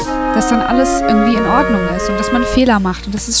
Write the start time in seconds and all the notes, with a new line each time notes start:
0.00 C4 D#4 G#5
0.06 D#5
0.37 F#5
0.69 C#4 F4 F5
1.00 G#4 C#5
1.31 F#3 A#4 D#5
1.94 G#3 G#4 C5